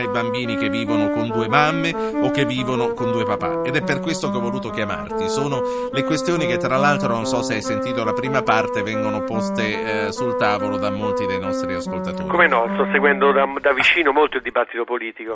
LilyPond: \new Staff \with { instrumentName = "bassoon" } { \time 4/4 \tempo 4 = 142 b4 cis'4 d'4 a8 b8 | cis'8 a8 d'4 gis8 ais8 b4 | e4 fis4 g4 gis4 | a4 b4 c'4 f4 |
g4 c4 c'4 b8 a8 | b4 c'4 g4 a4 | b4 c'4 b4 c'4 | fis2 g2 | }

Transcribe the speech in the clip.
ai bambini che vivono con due mamme o che vivono con due papà. Ed è per questo che ho voluto chiamarti. Sono le questioni che, tra l'altro, non so se hai sentito la prima parte, vengono poste eh, sul tavolo da molti dei nostri ascoltatori. Come no, sto seguendo da, da, vicino molto il dibattito politico.